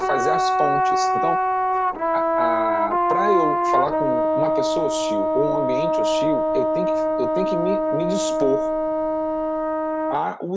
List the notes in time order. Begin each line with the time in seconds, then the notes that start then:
0.00 F#4
1.94 E4
2.90 F4
3.88 D#4